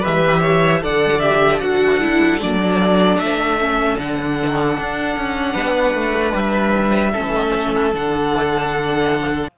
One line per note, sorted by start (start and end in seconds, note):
0.00 0.81 G4
0.00 0.39 B4
0.00 0.83 E5
0.06 0.83 E3
0.40 0.80 C#5
0.81 1.60 D3
0.81 1.21 A4
0.81 1.61 D5
0.81 1.19 F#5
1.19 1.60 G4
1.19 1.58 E5
1.60 2.39 D4
1.60 2.00 F#4
1.60 5.53 A4
1.60 2.39 F#5
2.00 2.39 E4
2.40 3.17 F#3
2.40 3.59 D4
2.40 3.18 D5
3.17 3.96 A3
3.17 3.97 E5
3.60 3.99 C#4
3.98 4.77 D3
3.98 7.13 D4
3.98 6.35 F#5
4.78 5.16 D4
5.16 5.55 C#4
5.53 5.93 B3
5.53 7.11 B4
5.93 6.33 A3
6.34 7.13 G3
6.34 7.94 E5
7.12 7.93 A3
7.12 7.92 C#4
7.12 9.49 A4
7.93 9.49 D3
7.93 9.49 D4
7.93 9.49 F#5